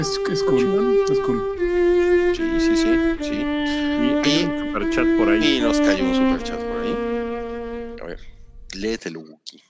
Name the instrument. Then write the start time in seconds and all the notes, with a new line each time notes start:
viola
0.00 G4
1.57 F4
2.37 E4
3.18 D4
4.80 E4
5.59 D4
5.98 C4
6.38 A#3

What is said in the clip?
Es, es cool. Es cool. Sí, sí, sí, sí. Y hay y, un superchat por ahí. Y nos cayó un superchat por ahí. A ver, léetelo, Wookie.